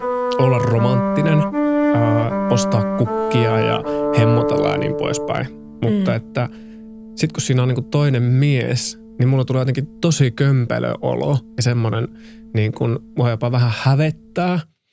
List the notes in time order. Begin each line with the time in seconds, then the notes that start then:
0.00 B3
0.75 G3
1.51 D4
2.28 G3
3.04 A3
3.82 D3
5.31 A3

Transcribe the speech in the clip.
olla romanttinen, öö, ostaa kukkia ja hemmotella ja niin poispäin. Mutta Mm. että sitten kun siinä on niin kuin toinen mies, niin mulla tulee jotenkin tosi kömpelö olo ja semmoinen niin kuin, mua jopa vähän hävettää.